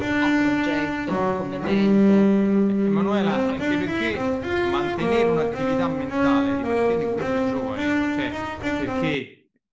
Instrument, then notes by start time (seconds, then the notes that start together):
double bass
0.00 D4
1.08 F#3
1.66 G3
3.30 C4
3.59 D4
3.86 E4
4.14 C4
4.43 F4
4.99 A#3
5.54 C4
6.09 C#4
6.63 A#3
7.20 C4
7.76 D4
8.32 D#4
8.62 D4
8.86 C4